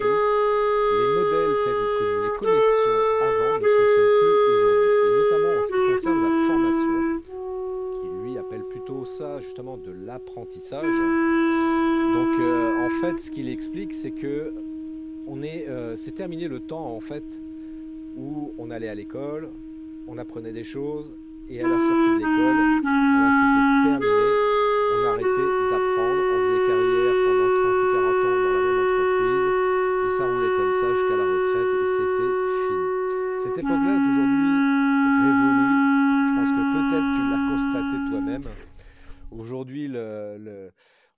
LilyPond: \new Staff \with { instrumentName = "clarinet" } { \time 4/4 \tempo 4 = 50 gis'2 a'4 gis'4~ | gis'8. fis'16 e'4 fis'2~ | fis'4 e'2 dis'4~ | dis'1~ |
dis'2 e'8 dis'8 cis'4 | gis'4 fis'2.~ | fis'1 | cis'1 | }